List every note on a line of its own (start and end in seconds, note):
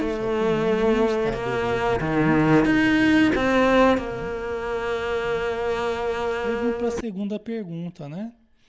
0.00 1.33 A3
1.33 2.00 A#3
2.00 2.65 D#3
2.65 3.32 D#4
3.35 3.97 C4
3.97 6.97 A#3